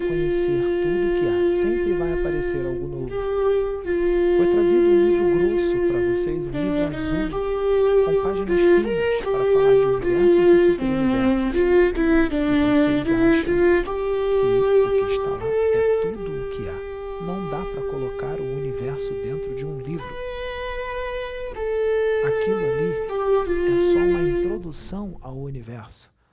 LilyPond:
\new Staff \with { instrumentName = "viola" } { \time 4/4 \tempo 4 = 78 f'1 | g'4 f'2.~ | f'8 d'8 dis'8 g'4. f'8 ais'8 | g'4 f'4 c'4 f'8 e'8 |
d'4 e'8 f'8 g'2 | a'4 g'2.~ | g'2 b'2 | a'2 g'8 f'4. | }